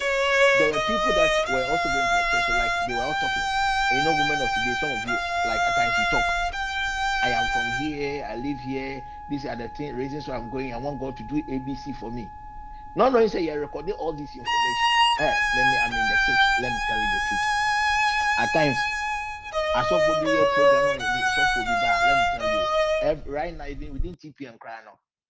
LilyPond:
\new Staff \with { instrumentName = "violin" } { \time 4/4 \tempo 4 = 83 cis''4 dis''4 f''2 | g''2. f''4~ | f''4 g''2 gis''4~ | gis''1~ |
gis''1 | ais''4 gis''4 g''4 gis''4~ | gis''2. dis''4 | cis''4 fis''4 f''4 dis''4 | }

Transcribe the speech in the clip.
there were people that were also going to the church. So like they were all talking. And you know, women of today, some of you like at times you talk. I am from here, I live here. These are the thing, reasons why I'm going. I want God to do ABC for me. No, no, knowing say you're recording all this information. Eh, hey, maybe I'm in the church. Let me tell you the truth. At times, I saw for be program or the software be bad. Let me tell you. ev- right now, even within TPM cry now,